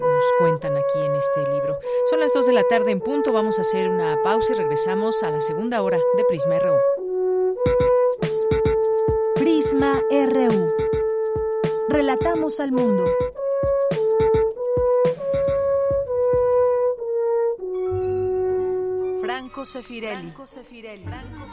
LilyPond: \new Staff \with { instrumentName = "horn" } { \time 4/4 \tempo 4 = 99 b'4 cis''2 b'4~ | b'4 a'2.~ | a'4. b'4 cis''4 fis'8~ | fis'8 b'4 a'2~ a'8~ |
a'1~ | a'4 b'4 cis''4 a'4 | b'4 cis''4. b'4. | ais'4 fis'2. | }